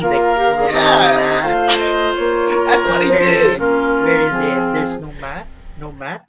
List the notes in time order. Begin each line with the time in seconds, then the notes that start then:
0.00 A#3 F4 A#4 F5
0.36 G4
0.55 G#4
0.70 C4 D#4 G4 D#5
1.41 A3 F4 C5 F5
1.78 D#5
2.14 A#3 C#5
2.49 A#4
2.86 F3 C5
3.22 A4
3.55 A#3 C#4 F4 A#4
4.29 F3 C4 G#4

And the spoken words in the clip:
like oh Yeah. math That's what I where did. where is it there's no math no math